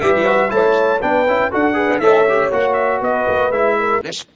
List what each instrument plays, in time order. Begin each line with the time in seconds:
0.00 tuba G3, trombone G4, horn B4, trumpet E5
0.25 trombone F#4
0.48 tuba A3, trombone E4, horn C#5, trumpet A5
1.00 tuba B3, trombone D4, horn B4, trumpet G5
1.27 tuba C#4, trombone E4
1.50 tuba D4, trombone F#4, horn A4, trumpet F#5
1.73 trombone G#4, horn B4
1.99 tuba A3, trombone A4, horn C#5, trumpet E5
2.28 trombone G4
2.51 tuba A#3, trombone F#4, trumpet F#5
2.73 trumpet E5
3.00 tuba B3, horn B4, trumpet D#5
3.28 tuba A#3
3.50 tuba G#3, trombone E4, trumpet E5
3.79 horn A#4